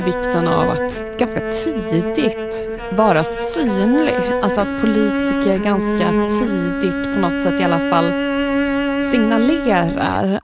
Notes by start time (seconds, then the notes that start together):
0.00 B3
0.93 A3
2.78 A#3
3.67 B3
4.61 C#4
5.56 G#3
6.45 C#4